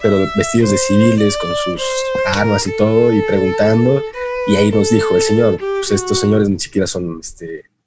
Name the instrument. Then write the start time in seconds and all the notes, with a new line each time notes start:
violin
0.00 E5
0.61 C5
1.17 D5
1.77 C5
2.34 A#4
2.66 A4
4.13 B4
4.70 A4
5.59 G4
5.88 F#4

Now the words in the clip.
Pero vestidos de civiles con sus armas y todo y preguntando y ahí nos dijo el señor, pues estos señores ni siquiera son, este,